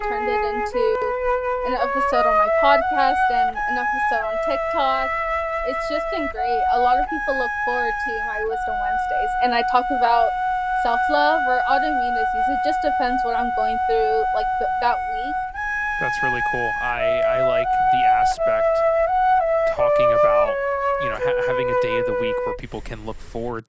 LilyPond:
\new Staff \with { instrumentName = "flute" } { \time 4/4 \tempo 4 = 85 gis'4 b'4. cis''8 dis''8 e''8 | fis''4 gis''4 e''2~ | e''4 fis''4 gis''2 | fis''1~ |
fis''1~ | fis''2 gis''2 | e''4 fis''4 e''4 fis''8 e''8 | d''4 cis''4 b'2 | }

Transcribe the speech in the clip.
turned it into an episode on my podcast and an episode on TikTok it's just been great. A lot of people look forward to my Wisdom Wednesdays, and I talk about self love or autoimmune disease. It just depends what I'm going through, like the, that week. That's really cool. I I like the aspect talking about you know ha- having a day of the week where people can look forward